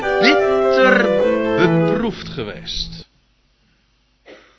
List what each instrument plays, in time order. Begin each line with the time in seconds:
0.00 double bass B3, horn G4, violin D5, clarinet G5
0.21 clarinet F5
0.40 double bass C4, clarinet E5
0.62 violin C5
0.79 double bass G3, clarinet D5
0.99 horn F4, violin B4
1.21 double bass A3, horn E4, clarinet C5
1.44 violin A4
1.61 double bass E3, clarinet B4
1.79 violin G#4